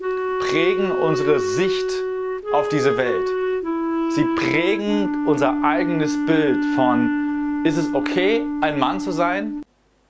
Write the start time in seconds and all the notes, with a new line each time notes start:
0.00 F#4
2.42 G#4
3.02 F#4
3.62 E4
4.85 D4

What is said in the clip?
prägen unsere Sicht auf diese Welt. Sie prägen unser eigenes Bild von, ist es okay, ein Mann zu sein?